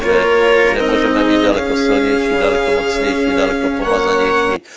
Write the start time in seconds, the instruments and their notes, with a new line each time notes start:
0.00 bassoon A#3, cello F4, viola A#4, violin C#5
0.75 bassoon C4, cello D#4, violin D#5
1.16 viola G#4
1.53 bassoon C#4, cello C#4, violin F5
2.31 bassoon C#3
3.07 bassoon C#4
3.81 bassoon A#3, viola C#5, violin F#5